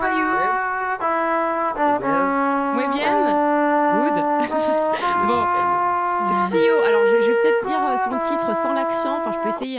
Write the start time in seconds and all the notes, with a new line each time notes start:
0.01 F#4
1.00 E4
1.75 D4
2.01 C#4
3.02 D4
4.49 D#4
5.00 F4
6.50 A#4
7.63 F#4
8.11 E4